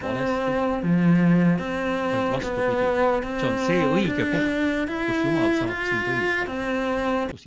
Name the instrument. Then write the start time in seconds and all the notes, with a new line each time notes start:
cello
0.01 C4
0.83 F3
1.58 C4
2.43 B3
3.22 C4
4.06 D4
4.87 E4
5.68 F4
6.46 C4